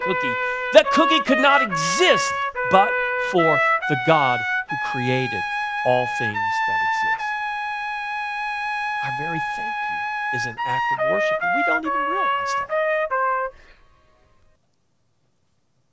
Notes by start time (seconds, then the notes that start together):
0.00 B4
0.84 C#5
1.27 D#5
1.47 E5
1.70 C#5
2.54 B4
3.37 E5
3.81 F#5
4.67 G#5
6.33 A5
7.18 G#5
10.56 A#5
10.97 D#5
11.40 F5
11.84 C#5
12.69 D#5
13.10 C5